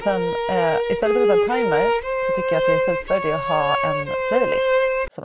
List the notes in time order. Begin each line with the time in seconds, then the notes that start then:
0.00 A#4
1.02 G#4
1.50 A#4
2.02 C5
3.07 C#5
4.05 C5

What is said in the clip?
sen eh, istället för att sätta en timer så tycker jag att det är en skitbra idé att ha en playlist som